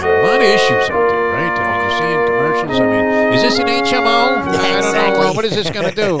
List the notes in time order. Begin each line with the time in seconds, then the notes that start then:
0.00 A3 F#4 C5 D#5
0.89 A#3 F4 A#4 D5
2.67 C4 D#4 G#4 D#5
3.54 C#4 F5
4.45 F#3 A#4 F#5